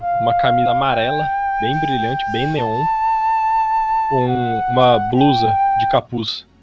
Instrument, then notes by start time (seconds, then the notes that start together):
flute
0.00 F5
0.86 G5
2.56 A5
4.26 F#5
5.13 G5